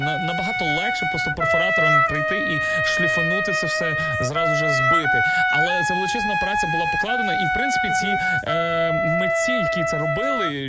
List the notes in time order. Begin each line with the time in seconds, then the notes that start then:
0.00 F#5
1.39 E5
2.07 D#5
4.34 E5
5.03 F#5
5.67 G#5
7.07 F#5
8.46 E5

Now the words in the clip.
На, набагато легше просто перфоратором прийти і шліфанути це все зразу же збити. Але це величезна праця була покладена, і в принципі ці е, митці, які це робили,